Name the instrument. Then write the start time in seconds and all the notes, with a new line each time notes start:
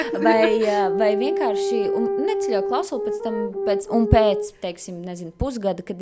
horn
0.00 A#4
0.63 G4
2.91 G#4
3.19 A#4
3.52 G4
3.85 G#4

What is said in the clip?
vai, uh, vai vienkārši neceļot klausuli pēc tam, pēc, un pēc, teiksim, nezinu, pusgada, kad